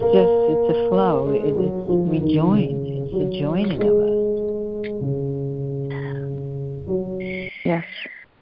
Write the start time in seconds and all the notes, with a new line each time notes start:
0.00 A#3
1.24 G#3
1.56 F#3
1.89 F3
2.20 D#3
2.51 C#3
3.12 F#3
3.78 G#3
5.00 C#3
6.87 F#3